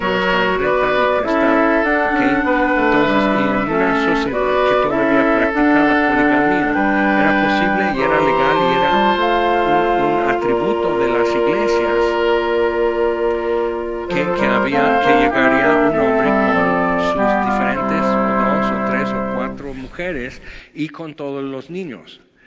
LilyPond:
<<
  \new Staff \with { instrumentName = "flute" } { \time 4/4 \tempo 4 = 98 cis''4 d''4 e''4 fis''4~ | fis''4 e''2 d''4 | e''4 fis''2 g''4~ | g''4 ais''4 a''4 f''4~ |
f''4 d''2.~ | d''2. c''4 | f''4 e''2 d''4~ | d''4 c''2. | }
  \new Staff \with { instrumentName = "oboe" } { \time 4/4 ais'4 b'4 a'2 | b'2 a'4 b'4 | a'2. b'4~ | b'4 c''2.~ |
c''4 ais'2.~ | ais'2. a'8 ais'8 | c''4 g'4 a'2 | g'8 f'8 e'2. | }
  \new Staff \with { instrumentName = "clarinet" } { \time 4/4 fis'2 e'4 d'4~ | d'2 cis'4 fis'4 | e'4 d'2.~ | d'4 g'4. f'4.~ |
f'1~ | f'1 | c'8 d'8 e'8 d'8 c'2 | b4 g2. | }
  \new Staff \with { instrumentName = "bassoon" } { \time 4/4 fis4 b4 cis'4 d'8 cis'8 | b8 a8 g4 a4 b4 | cis'4 d'4 d4 g4~ | g4 e4 f8 g8 a4~ |
a4 ais2.~ | ais2. f8 g8 | a8 ais8 c'8 ais8 a8 g8 f4 | g4 c2. | }
>>